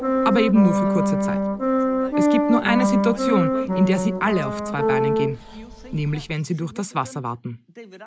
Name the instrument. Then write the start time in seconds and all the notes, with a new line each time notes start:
bassoon
0.00 C4
0.52 G3
1.58 C4
2.10 D4
2.63 G3
3.16 C4
3.67 F#3
4.25 G#3
4.76 A3